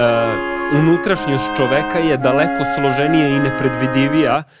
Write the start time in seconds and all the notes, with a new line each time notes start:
0.00 C#3 F4 G#4 C#5
1.09 G#3 D#4 C5 F#5
2.17 C#4 G#4 F5
3.27 C4 D#4 D#5